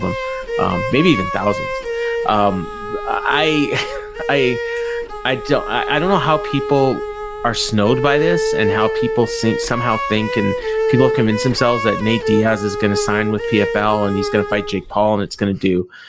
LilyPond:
\new Staff \with { instrumentName = "viola" } { \time 4/4 \tempo 4 = 130 c''4 ais'8 c''8 cis''4 c''4 | ais'4 gis'2.~ | gis'4 ais'2 gis'4~ | gis'1~ |
gis'4 a'2. | ais'4 cis''4 b'4 a'4~ | a'8 b'8 cis''4 b'8 a'8 gis'4~ | gis'4 ais'4 gis'2 | }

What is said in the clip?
them um, maybe even thousands. Um, i i i don't I, I don't know how people are snowed by this and how people somehow think and people have convinced themselves that Nate Diaz is going to sign with PFL and he's going to fight Jake Paul and it's going to do